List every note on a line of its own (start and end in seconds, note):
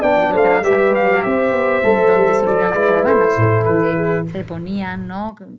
0.00 0.32 B3
0.00 0.63 D4
0.00 0.30 D5
0.00 0.32 G5
0.31 0.61 A3
0.31 0.61 C5
0.31 0.63 F5
0.61 1.22 G3
0.61 1.83 G4
0.61 1.23 B4
0.61 0.94 E5
0.94 1.22 F5
1.22 1.52 C4
1.22 2.73 C5
1.22 2.44 E5
1.52 1.82 B3
1.83 2.15 A3
1.83 2.74 A4
2.15 2.45 G3
2.45 2.73 F#3
2.45 3.06 D5
2.73 3.04 G#3
2.73 4.26 E4
2.73 3.33 B4
3.06 3.36 A3
3.06 3.65 C5
3.36 3.67 A2
3.36 3.95 A4
3.65 4.29 E3
3.65 4.25 B4
3.95 4.25 G#4